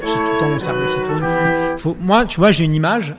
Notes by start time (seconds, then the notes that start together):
0.00 A3 E4 C#5
0.58 D#3 F#3 F#4 B4
1.07 A4
1.18 E3 B3 E4 G4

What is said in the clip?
J'ai tout le temps mon cerveau qui tourne. Qui faut. Moi, tu vois, j'ai une image.